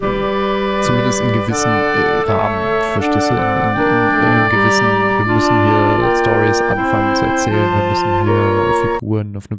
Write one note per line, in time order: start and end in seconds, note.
0.00 1.48 G3
0.00 1.49 G4
0.00 1.52 B4
0.00 1.48 D5
1.48 2.23 D3
1.48 3.73 A4
1.48 2.27 D5
1.48 2.23 F#5
2.25 2.99 A3
2.25 3.00 C#5
2.25 2.99 E5
2.99 3.36 D4
2.99 6.75 D5
2.99 3.73 F#5
3.36 3.73 C4
3.73 4.11 A#3
3.73 4.48 D4
3.73 4.48 G5
4.11 4.48 A3
4.50 5.25 G3
4.50 5.25 G4
4.50 5.25 A#5
5.25 6.00 D4
5.25 6.74 F4
5.25 6.01 A5
6.01 6.77 A#3
6.01 7.49 G5
6.74 7.49 C4
6.74 7.49 E4
6.74 8.24 C5
7.49 8.24 F3
7.49 8.99 F4
7.49 8.24 A5
8.24 9.00 A#3
8.24 8.99 C#5
8.24 9.00 A#5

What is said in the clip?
zumindest in gewissen äh, Rahmen, verstehst du? In, in, in, in ja. einem gewissen, wir müssen hier Stories anfangen zu erzählen, wir müssen hier Figuren auf eine